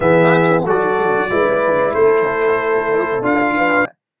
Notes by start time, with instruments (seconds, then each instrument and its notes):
0.00 tuba E3, trombone B3, horn G#4, trumpet E5
0.62 tuba F#3, trombone F#4, horn A4, trumpet D5
1.29 tuba G#3, trombone E4, horn B4
1.93 tuba A3, horn A4, trumpet C5
3.21 tuba D4, trombone F4, trumpet F5
3.57 horn B4